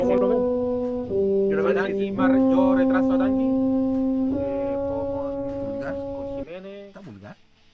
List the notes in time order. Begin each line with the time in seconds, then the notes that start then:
0.00 B3
1.09 G3
2.16 C4
4.31 C#4